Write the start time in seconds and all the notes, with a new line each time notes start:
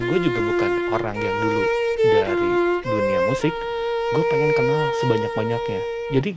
0.00 F4
1.14 A#4
1.97 A4
2.26 F4
2.83 C5
3.40 A#4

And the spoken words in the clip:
gue juga bukan orang yang dulu dari dunia musik gue pengen kenal sebanyak banyaknya jadi